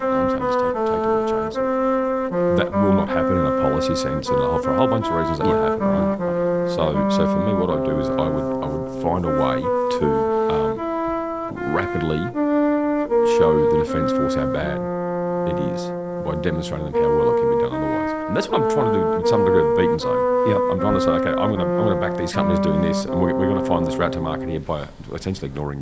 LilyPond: \new Staff \with { instrumentName = "bassoon" } { \time 4/4 \tempo 4 = 78 c'8 b8 a4 c'4 f8 g8 | c'4. b8 c'8 e'8 a8 g8 | f4 g4 c2 | c'8 b8 a4 e'4 f'4 |
d'4 ais4 c'4 f4~ | f2 ais4 dis'4 | a4 ais4 b4 c'4 | f4 g4 c2 | }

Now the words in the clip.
I'm saying just take take it with a chainsaw. That will not happen in a policy sense, and a whole, for a whole bunch of reasons that won't happen, right? No, right. So so for me, what I do is I would I would find a way to um, rapidly show the defence force how bad it is by demonstrating them how well it can be done otherwise. And that's what I'm trying to do with some degree of the beaten zone. Yep. I'm trying to say, okay, I'm going to I'm going to back these companies doing this, and we're, we're going to find this route to market here by essentially ignoring